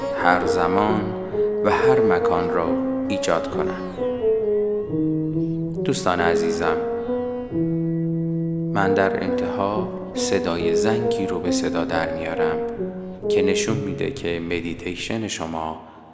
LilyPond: \new Staff \with { instrumentName = "tuba" } { \time 4/4 \tempo 4 = 136 cis'8 c'8 ais4 fis4 gis4 | a4 ais4 c'4 cis'4 | fis4 b8 a8 gis4 dis4 | e4 fis4 gis4 ais4 |
b4 e2. | ais4 b4 fis4 b4 | gis4 ais4 c'4 cis'4 | ais4 fis4 gis4 cis4 | }